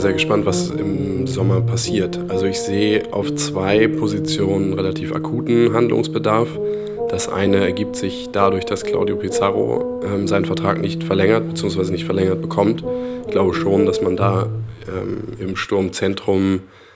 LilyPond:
\new Staff \with { instrumentName = "tuba" } { \time 4/4 \tempo 4 = 131 dis4 f8 dis8 cis8 c8 ais,4 | f4 ais2 d4 | dis1~ | dis2~ dis16 gis4 ais8.~ |
ais16 b2 ais4 gis8.~ | gis16 ais4 b4 e4.~ e16~ | e1 | b4 gis8 e8 a4 a,4 | }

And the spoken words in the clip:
sehr gespannt, was im Sommer passiert. Also ich sehe auf zwei Positionen relativ akuten Handlungsbedarf. Das eine ergibt sich dadurch, dass Claudio Pizarro ähm, seinen Vertrag nicht verlängert bzw. nicht verlängert bekommt. Ich glaube schon, dass man da ähm, im Sturmzentrum